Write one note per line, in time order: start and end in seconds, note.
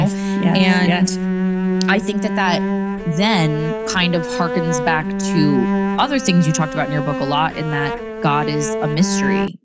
0.00 1.00 G3
1.01 2.00 F#3
2.00 2.99 G3
2.99 3.99 A3
4.00 5.00 B3
5.01 6.00 G3
6.00 7.50 C4
7.52 7.98 A#3
7.98 8.98 A3
8.99 9.48 G3